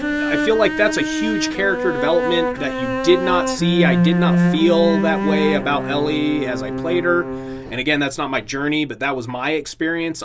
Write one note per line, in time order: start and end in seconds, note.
0.00 0.51 D4
0.51 1.53 D#4
1.53 2.55 B3
2.56 3.58 C4
3.59 4.57 F3
4.57 5.59 G3
5.61 7.64 C3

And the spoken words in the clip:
I feel like that's a huge character development that you did not see. I did not feel that way about Ellie as I played her. And again, that's not my journey, but that was my experience.